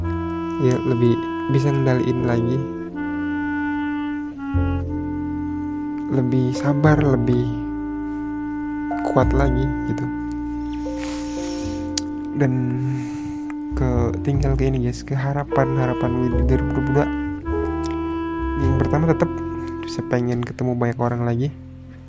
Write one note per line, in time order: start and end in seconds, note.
0.00 2.90 E4
2.91 4.33 D4
4.33 4.82 C#4
4.84 15.47 D4
15.47 16.44 E4
16.46 17.41 D4
17.41 20.32 E4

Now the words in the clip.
Ya lebih bisa ngendaliin lagi. Lebih sabar lebih kuat lagi gitu. Dan ke tinggal ke ini guys ke harapan harapan gue di 2022 yang pertama tetap saya pengen ketemu banyak orang lagi.